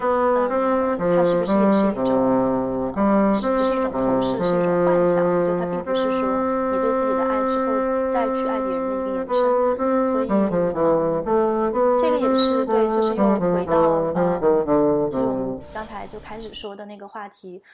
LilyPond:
\new Staff \with { instrumentName = "bassoon" } { \time 4/4 \tempo 4 = 123 b4 c'4 f4 g4 | c2 g4 c'4 | c4 f2. | c'1~ |
c'2. b4 | c'4 g8 f8 e4 a4 | b4 c'4 a4 g8 f8 | e4 f8 dis8 d4 c4 | }